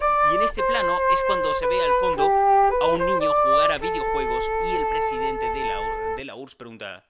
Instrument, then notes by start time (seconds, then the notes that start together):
flute
0.00 D5
0.57 C5
1.61 B4
2.16 G4
2.70 B4
2.98 C5
3.20 D5
3.80 A4